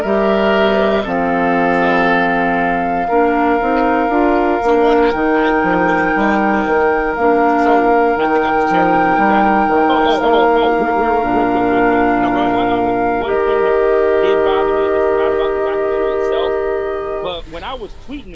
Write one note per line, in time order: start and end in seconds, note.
0.00 1.05 G3
0.00 1.04 G4
0.00 1.02 A#4
0.00 1.03 E5
1.03 3.09 F3
1.03 3.07 C4
1.03 3.07 A4
1.03 5.10 F5
3.08 3.60 A#3
3.08 3.60 D4
3.08 17.31 A#4
3.60 4.08 C4
3.60 4.10 D#4
4.08 4.59 D4
4.08 4.60 F4
4.62 5.13 A#3
4.62 5.12 D4
5.10 5.62 D#3
5.10 7.16 D#4
5.10 7.14 G5
5.62 6.13 F3
6.15 6.65 G3
6.65 7.16 D#3
7.15 8.15 A#3
7.15 8.18 D4
7.15 8.16 F5
8.15 8.66 D#3
8.15 11.21 D#4
8.15 10.19 G5
8.69 9.17 F3
9.17 9.67 G3
9.67 10.18 D#3
10.19 11.22 A#3
10.19 13.24 F5
11.21 13.26 A#2
11.21 13.24 D4
13.24 17.34 D#3
13.24 17.31 G4
13.24 17.33 D#5